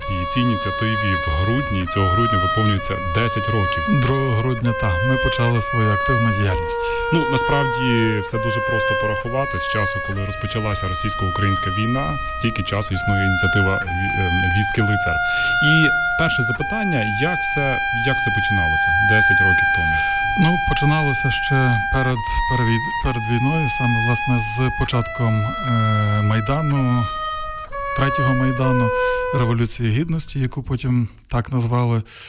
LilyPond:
\new Staff \with { instrumentName = "oboe" } { \time 4/4 \tempo 4 = 65 cis''2 dis''4 cis''4~ | cis''4 c''4 cis''4 ais'4~ | ais'4 c''4 cis''4 dis''4~ | dis''2 f''4 g''4 |
f''2 g''2~ | g''1 | ais''4 gis''2 e''4~ | e''4 dis''4 cis''4 b'4 | }